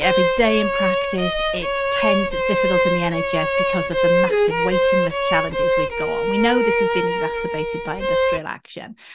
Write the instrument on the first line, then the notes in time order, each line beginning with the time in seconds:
violin
0.01 C5
0.42 C#5
1.17 D#5
1.61 C#5
2.30 C5
3.11 C#5
3.92 C5
4.30 G#4
4.49 A#4
4.69 C5
5.10 C#5
5.52 C5
5.89 A#4
7.99 C5